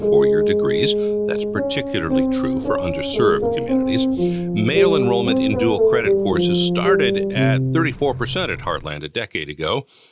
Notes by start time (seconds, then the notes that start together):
0.00 G#3
1.55 C#4
2.09 C4
2.64 C#4
3.14 G#3
3.42 A#3
3.68 C4
4.17 F3
4.73 G3
5.25 C4
5.52 B3
5.76 A3
6.04 G3
6.31 F3
6.83 G3
7.35 C3